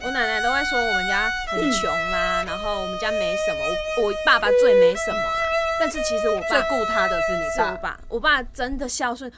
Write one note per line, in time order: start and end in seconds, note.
0.00 1.47 F#5
1.47 2.45 E5
2.47 4.43 D#5
4.45 4.94 B4
4.94 5.93 E5
5.94 6.41 D#5
6.41 7.88 E5